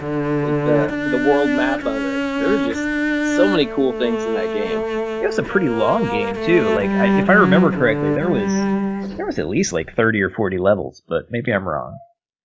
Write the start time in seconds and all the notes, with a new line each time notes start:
0.00 D3
0.89 D4
1.81 C#4
2.73 D4
3.61 A3
5.48 A#3
6.35 A3
6.81 G3
7.27 F#3
7.75 D3
8.19 G3